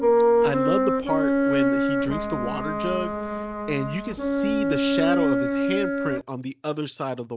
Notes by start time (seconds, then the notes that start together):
0.00 A#3
0.51 C4
1.04 C#4
2.08 G#3
4.17 C#4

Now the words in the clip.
I love the part when he drinks the water jug, and you can see the shadow of his handprint on the other side of the